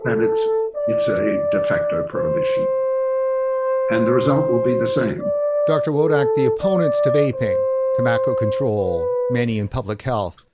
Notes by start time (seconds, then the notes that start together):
0.00 A4
0.73 D5
2.12 C5
5.18 D5
5.91 A4
6.60 D5
7.32 C5
8.75 B4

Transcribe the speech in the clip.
that it's it's a de facto prohibition, and the result will be the same. Dr. Wodak, the opponents to vaping, tobacco control, many in public health,